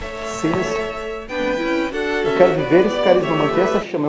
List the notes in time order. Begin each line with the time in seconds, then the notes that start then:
0.00 A3 A4 C#5 E5
1.28 B3 D4 B4 G5
1.57 C#4 E4
1.91 D4 F#4 A4 F#5
2.23 C#4 E5
2.55 B3 B4 D5
2.89 G4 D5
3.19 A3 C#5 E5
3.51 B4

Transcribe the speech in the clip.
ser assim. Eu quero viver esse carisma, manter essa chama.